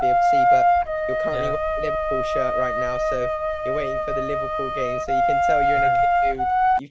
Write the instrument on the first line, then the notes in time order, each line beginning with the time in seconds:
flute
0.00 F5
0.85 D#5
5.06 F5
6.36 F#5